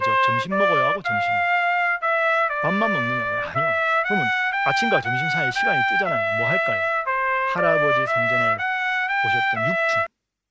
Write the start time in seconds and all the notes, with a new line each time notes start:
0.00 C5
0.50 D5
1.04 F5
2.01 E5
2.49 D5
3.54 E5
4.04 F#5
4.52 G5
5.04 F#5
5.54 G5
6.05 E5
7.06 C5
7.57 D5
8.06 E5
8.58 F#5
9.08 G5
9.56 E5